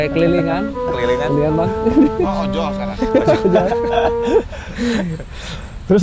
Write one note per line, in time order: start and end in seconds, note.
0.00 0.72 C#4
0.72 1.46 B3
1.47 2.21 A3
2.21 2.95 G3
2.96 3.67 A3
3.67 4.41 A#3